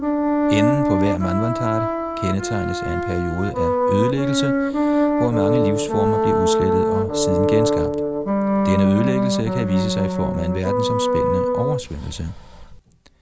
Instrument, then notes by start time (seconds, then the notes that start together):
bassoon
0.00 D4
1.19 E4
2.37 F4
3.53 B3
4.15 C#4
4.72 D4
5.30 D3
5.87 A3
7.07 D3
8.25 G3
9.44 F#3
10.61 B3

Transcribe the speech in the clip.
Enden på hver Manvantar kendetegnes af en periode af ødelæggelse, hvor mange livsformer bliver udslettet og siden genskabt. Denne ødelæggelse kan vise sig i form af en verdensomspændende oversvømmelse.